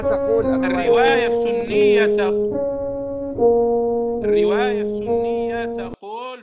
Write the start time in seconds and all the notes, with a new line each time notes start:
0.01 C#4
0.42 C4
0.84 A#3
1.69 G#3
2.51 C#4
3.38 A#3
4.21 G#3
5.06 A#3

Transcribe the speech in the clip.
تقول الرواية, الرواية السنية تق... الرواية السنية تقول